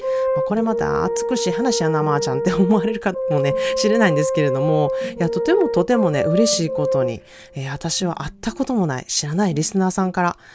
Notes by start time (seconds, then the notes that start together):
0.00 C5
0.54 A#4
3.12 C5
5.15 A#4
5.88 C5
6.11 D5
6.65 C5